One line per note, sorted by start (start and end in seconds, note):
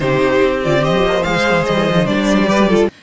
0.00 0.40 C3
0.00 0.62 D#4
0.00 0.82 G4
0.00 0.60 C5
0.40 1.02 C4
0.64 0.80 F4
0.64 0.83 D5
0.80 1.21 G4
0.80 2.48 C5
0.80 1.23 D#5
1.03 1.23 A#3
1.23 1.67 G#3
1.23 2.06 G#4
1.23 1.64 F5
1.66 1.88 G3
1.66 2.06 D#5
1.89 2.05 F3
2.05 2.88 G3
2.05 2.46 D4
2.05 2.89 D5
2.46 2.67 G4
2.46 2.68 B4
2.68 2.89 F4
2.68 2.89 A4